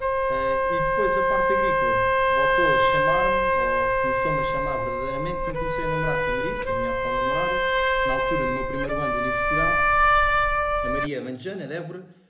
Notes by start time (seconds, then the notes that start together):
0.00 C5
5.54 B4
6.65 C5
8.87 D5